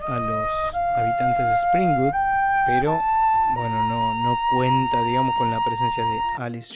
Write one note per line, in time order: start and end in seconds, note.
0.00 0.71 D#5
0.72 2.12 F5
2.12 2.83 G5
2.86 3.55 A5
3.55 6.37 A#5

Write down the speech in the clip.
a los habitantes de Springwood, pero bueno, no, no cuenta, digamos, con la presencia de Alice